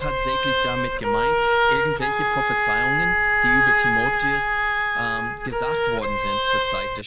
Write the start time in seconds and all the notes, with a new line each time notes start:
0.00 C5
1.02 A#4
1.99 G#4
5.51 A#4
6.01 C5